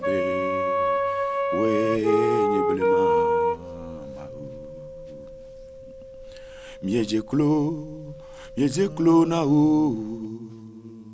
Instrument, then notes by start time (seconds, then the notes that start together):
saxophone
0.00 C#5
2.00 G#4
2.77 A#4
3.56 C5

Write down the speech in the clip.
be we nye bleman ma ou. Mye je klo, mye je klo na ou,